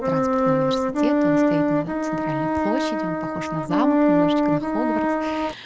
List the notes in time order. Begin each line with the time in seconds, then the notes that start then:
0.00 C4
0.93 D4
1.86 D#4
3.68 D4
4.60 D#4